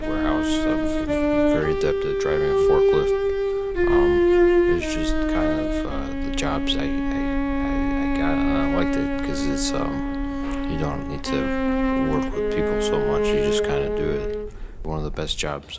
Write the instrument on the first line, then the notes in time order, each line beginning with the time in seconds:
viola
0.00 D#4
1.07 D4
1.62 G4
3.75 F4
4.80 D#4
5.88 C#4
11.24 C4
12.32 G#3